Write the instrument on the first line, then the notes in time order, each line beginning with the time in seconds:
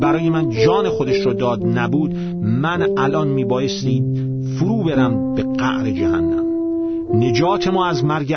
tuba
0.00 E4
0.55 A3
1.05 G3
1.59 F3
2.76 G3
3.81 C3
4.93 C4
5.97 E4
7.08 F4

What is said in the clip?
برای من جان خودش رو داد نبود من الان میبایستی فرو برم به قعر جهنم. نجات ما از مرگ